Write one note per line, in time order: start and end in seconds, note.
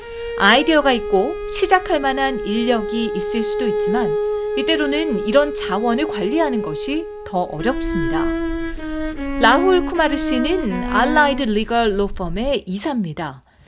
0.00 0.78 A#4
0.79 7.59 G#4
7.59 8.76 E4
8.76 9.15 D#4
9.16 9.94 C#4
9.95 10.69 D#4
10.69 11.47 B3